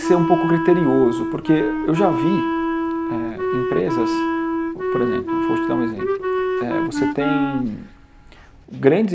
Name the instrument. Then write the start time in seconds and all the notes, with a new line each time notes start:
clarinet
0.00 E4
1.41 D#4
1.92 E4
3.34 F#4
3.85 E4
4.75 F#4
5.23 E4
5.96 F#4
6.05 G4
6.19 F#4
6.66 E4
6.90 D4
7.15 C#4